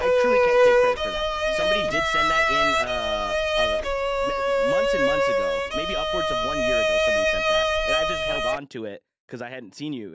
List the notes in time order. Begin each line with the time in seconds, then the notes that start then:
0.00 B4
0.97 D#5
1.90 E5
2.86 D#5
3.83 C#5
5.71 D#5